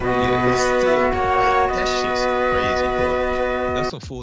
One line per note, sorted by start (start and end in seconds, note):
0.00 0.55 B2
0.00 3.90 F#4
0.00 1.09 B4
0.00 0.85 D#5
0.56 1.12 B3
0.85 1.13 E5
1.13 1.69 A#3
1.13 1.69 C#5
1.13 1.67 F#5
1.67 3.90 B3
1.67 3.90 B4
1.67 3.90 D#5